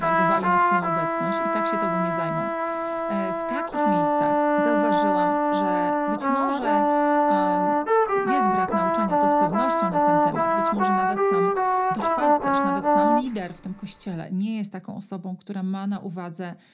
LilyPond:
\new Staff \with { instrumentName = "trombone" } { \time 4/4 \tempo 4 = 145 e'4 f'4 e'2~ | e'1~ | e'4 d'2.~ | d'2. cis'4 |
d'2. a'8 g'8 | fis'4 e'4 d'4 e'4 | d'4 e'4 fis'4 g'4 | fis'4 e'8 d'8 cis'4 d'4 | }